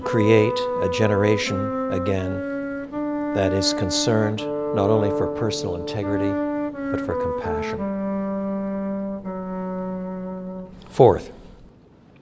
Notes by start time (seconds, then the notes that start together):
0.00 B3
1.44 C4
2.15 C#4
2.91 D4
4.35 D3
6.00 D4
6.72 C#4
7.06 B3
7.41 A3
7.76 G3
9.23 F#3